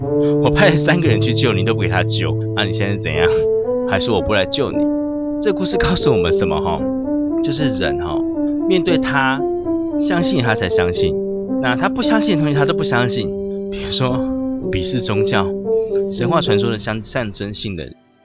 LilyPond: \new Staff \with { instrumentName = "tuba" } { \time 4/4 \tempo 4 = 115 d2 a,2~ | a,2 a4 b4 | cis'4 d'2 ais8 a8 | g4 c'8 d'8 e'8 c'8 f'8 e'8 |
d'8 e'8 c'4 f'8 e'8 d'8 c'8 | ais8 a8 g4 c'4 d'4 | g2. c'4 | fis4 g4 a8 g8 f8 g8 | }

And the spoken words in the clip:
我派了三个人去救你，都不给他救，那你现在怎样？还是我不来救你？”这故事告诉我们什么？哈？就是人哈，面对他相信他才相信，那他不相信的东西他都不相信。比如说鄙视宗教、神话传说的象象征性的，